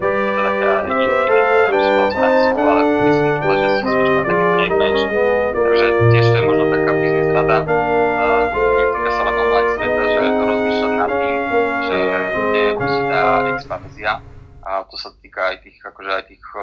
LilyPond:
<<
  \new Staff \with { instrumentName = "trumpet" } { \time 4/4 \tempo 4 = 141 d''2 e''4 f''4 | g''4 a''4 fis''2 | g''4 dis''4 d''4 dis''4~ | dis''4 d''2 dis''4~ |
dis''2 f''2~ | f''4 d''2 dis''4 | fis''2 f''2 | dis''2 f''2 | }
  \new Staff \with { instrumentName = "horn" } { \time 4/4 b'2 c''2 | b'4 c''4 a'2 | b'4 g'4 gis'4 ais'4 | gis'4 f'2 g'4~ |
g'2 ais'2 | c''4 ais'2 gis'4~ | gis'2. ais'4~ | ais'4 gis'2. | }
  \new Staff \with { instrumentName = "trombone" } { \time 4/4 g'2. a'4 | d'4 dis'4 d'2~ | d'4 c'4 f'4 dis'8 cis'8 | b4 ais2.~ |
ais2 d'2 | f'2. dis'4~ | dis'2 cis'2~ | cis'4 c'4 cis'4 c'4 | }
  \new Staff \with { instrumentName = "tuba" } { \time 4/4 g2 c'8 b8 a4 | g4 c'4 d'4 d4 | g4 c'4 f4 g4 | gis4 ais4 ais,4 dis4~ |
dis2 ais2 | a4 ais2 b4 | c'2 cis'4 ais4 | fis4 gis4 cis2 | }
>>